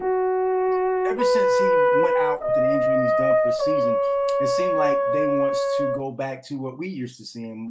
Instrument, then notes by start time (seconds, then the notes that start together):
horn
0.00 F#4
1.17 B4
2.41 D#5
3.59 C#5